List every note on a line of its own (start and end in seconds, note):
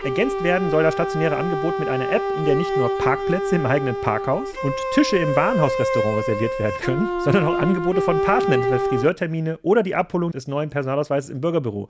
0.00 4.53 G4
4.55 6.81 C5
6.81 7.91 F4
7.91 9.04 G4